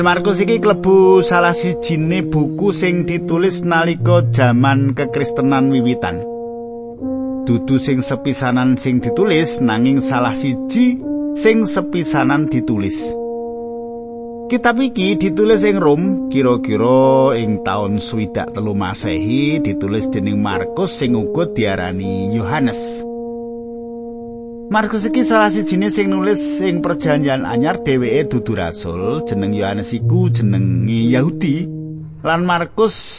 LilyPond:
\new Staff \with { instrumentName = "tuba" } { \time 4/4 \tempo 4 = 60 f4 ais4 dis4 f4 | ais,4 ais2 c'4 | cis'4 ais4 c'4 d'4 | dis'4 ais2 dis'8 d'8 |
c'4 ais2 dis'8 d'8 | c'8 ais8 gis4 ais2~ | ais4 dis'4 d'4 c'8 ais8 | gis4 ais4 ais,4 dis4 | }